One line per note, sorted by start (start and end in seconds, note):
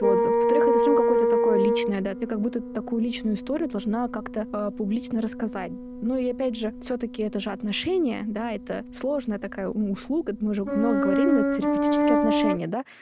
0.00 1.90 A#3
1.90 10.61 B3
10.65 11.60 C#4
11.60 12.57 D4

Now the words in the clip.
отзыв. Во-вторых, это все равно какое-то такое личное, да, я как будто такую личную историю должна как-то э, публично рассказать. Ну и опять же, все-таки это же отношения, да, это сложная такая услуга, мы уже много говорили, это терапевтические отношения, да.